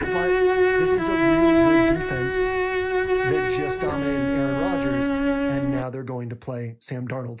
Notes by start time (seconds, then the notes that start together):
0.02 F#4
0.98 E4
1.94 F#4
3.91 C#4